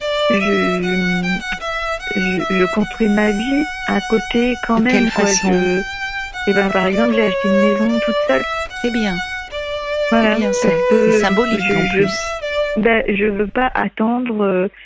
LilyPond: \new Staff \with { instrumentName = "violin" } { \time 4/4 \tempo 4 = 150 d''4 e''4 fis''4 g''8 fis''8 | e''4 fis''4 e''4 fis''4~ | fis''1~ | fis''16 g''8 a''4 g''2 fis''16~ |
fis''8. e''8 d''8 cis''2 d''16~ | d''8. e''4 fis''2 d''16~ | d''2 b'2 | e''4 f''4 e''4 d''4 | }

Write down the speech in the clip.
je, je, je construis ma vie à côté quand De même. quelle quoi. façon Je- Eh ben, par exemple, j'ai acheté une maison toute seule. C'est bien, Voilà, c'est bien ça. C'est symbolique je- en plus. Ben, je veux pas attendre euh,